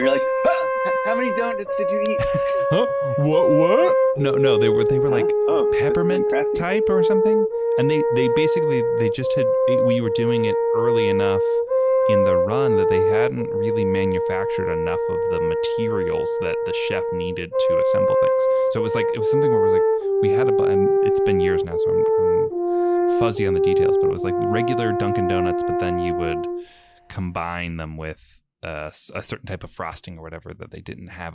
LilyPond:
\new Staff \with { instrumentName = "horn" } { \time 4/4 \tempo 4 = 72 c''2 cis''2 | c''4 gis'2. | a'4 ais'2 c''4 | ais'2 c''4 a'4 |
ais'1~ | ais'4 c''4. ais'8 a'4 | g'2 a'4 f'4 | g'4 f'2. | }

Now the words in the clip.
You're like, "Ah, how many donuts did you eat? huh? What what? No, no, they were they were Huh? like Oh, peppermint type or something. And they they basically they just had we were doing it early enough in the run that they hadn't really manufactured enough of the materials that the chef needed to assemble things. So it was like it was something where it was like we had a it's been years now so I'm I'm fuzzy on the details, but it was like regular Dunkin' Donuts, but then you would combine them with uh, a certain type of frosting or whatever that they didn't have